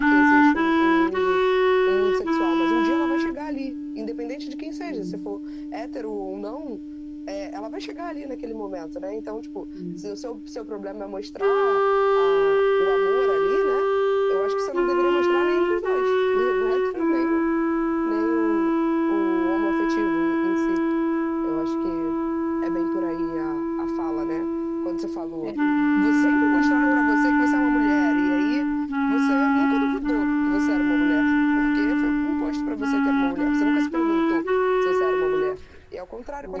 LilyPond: \new Staff \with { instrumentName = "clarinet" } { \time 4/4 \tempo 4 = 54 d'8 e'8 fis'4 e'4 d'4~ | d'1~ | d'2~ d'16 g'4.~ g'16~ | g'4~ g'16 f'4 fis'4 e'8.~ |
e'1~ | e'2. d'4~ | d'2 cis'4 d'4~ | d'4. cis'8 d'8 e'8 fis'4 | }